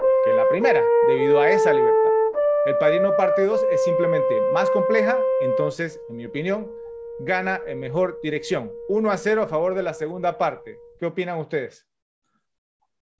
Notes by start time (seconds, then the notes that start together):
0.00 C5
0.60 A#4
1.17 A4
2.34 D5
3.50 C5
5.77 A#4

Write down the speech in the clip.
que en la primera, debido a esa libertad. El Padrino Parte 2 es simplemente más compleja, entonces, en mi opinión, gana en mejor dirección. 1 a 0 a favor de la segunda parte. ¿Qué opinan ustedes?